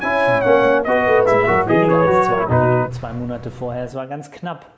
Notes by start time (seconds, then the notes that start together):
0.00 C#4 E4 C#5 G#5
0.41 A#3 C#4 F#5
0.84 B3 F#4 B4 D#5
1.06 A3
1.25 G#3 E4 E5
1.46 F#3 F#4 A#4
1.66 E3 G#4 B4 D#5
1.88 C#5
2.06 F#3 F#4
2.28 A#4
2.37 E4
2.48 B2 D#4 F#4 B4